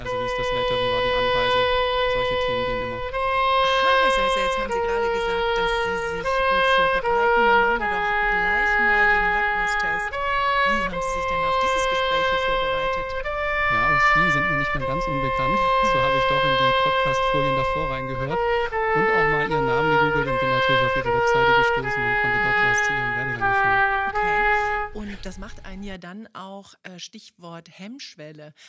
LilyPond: \new Staff \with { instrumentName = "oboe" } { \time 4/4 \tempo 4 = 77 b'1 | c''2 ais'2 | c''4 ais'4 gis'2~ | gis'4 cis''4 c''2~ |
c''4 d''2 c''4~ | c''2.~ c''8 ais'8 | a'4 ais'4 c''4 ais'4 | gis'2 g'4 gis'4 | }